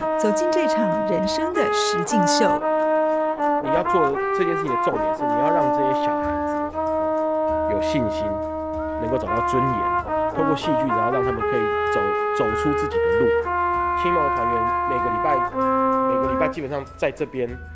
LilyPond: \new Staff \with { instrumentName = "trombone" } { \time 4/4 \tempo 4 = 116 dis'2. gis'4 | d'4 dis'4. d'8 dis'8 f'8 | g'4 f'8 dis'8 d'2~ | d'4 dis'2.~ |
dis'2 f'4. dis'8 | cis'8 dis'8 f'8 g'8 gis'2~ | gis'4 ais'4 f'2~ | f'2 c'2 | }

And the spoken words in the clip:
走进这场人生的实境秀。你要做这件事情的重点是，你要让这些小孩子哦有信心，能够找到尊严，透过戏剧，然后让他们可以走走出自己的路。青艺盟的团员每个礼拜，每个礼拜基本上在这边